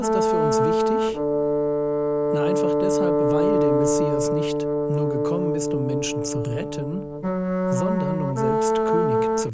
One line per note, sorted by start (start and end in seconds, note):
0.00 1.11 A3
1.13 7.22 D3
7.22 8.33 F#3
8.34 9.45 A3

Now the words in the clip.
ist das für uns wichtig? Na einfach deshalb, weil der Messias nicht nur gekommen ist, um Menschen zu retten, sondern um selbst König zu